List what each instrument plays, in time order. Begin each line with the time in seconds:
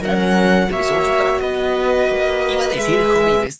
0.00 cello F#3, horn C#4, viola A#4, violin F#5
0.69 cello A#3, horn F#4, viola C#5, violin E5
1.40 cello B3, viola B4, violin D#5
2.08 cello A#3
2.76 cello G#3, horn G#4, violin E5